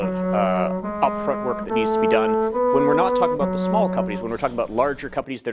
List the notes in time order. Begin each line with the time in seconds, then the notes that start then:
0.00 F#3
0.81 G#3
1.68 A3
2.51 B3
3.39 F#3